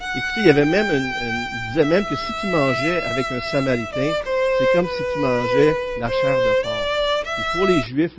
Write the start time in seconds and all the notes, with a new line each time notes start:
0.00 F#5
0.60 G5
1.81 E5
3.92 D5
4.25 C5
4.82 B4
6.07 C5
6.63 D5
7.24 E5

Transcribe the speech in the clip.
écoutez, il y avait même une, il disait même que si tu mangeais avec un Samaritain, c'est comme si tu mangeais la chair de porc. Et pour les Juifs,